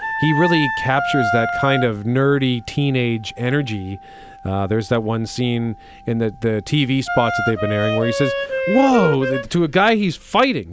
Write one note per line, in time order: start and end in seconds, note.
0.00 0.93 A5
0.93 1.86 F5
1.86 7.05 G5
7.05 7.53 F5
7.55 8.01 D#5
8.01 8.48 C#5
8.49 8.91 C5
8.91 9.15 A#4
9.20 9.32 C5
9.32 9.43 C#5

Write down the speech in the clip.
He really captures that kind of nerdy teenage energy. Uh, there's that one scene in the, the TV spots that they've been airing where he says, "Whoa!" to a guy he's fighting.